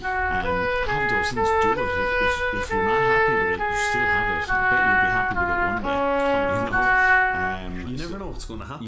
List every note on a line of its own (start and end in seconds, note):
0.00 0.44 F#4
0.44 0.86 B4
0.86 1.31 G#4
1.36 1.76 A4
1.76 2.65 B4
2.69 3.58 A4
3.58 4.47 G#4
4.47 5.34 F#4
5.34 5.79 F4
5.82 6.71 C#4
6.71 7.60 F#4